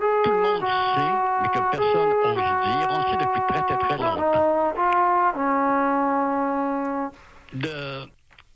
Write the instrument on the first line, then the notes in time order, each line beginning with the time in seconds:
trombone
0.00 G#4
0.61 F#4
1.77 G#4
2.35 F#4
4.00 E4
4.16 D#4
4.76 F4
5.34 C#4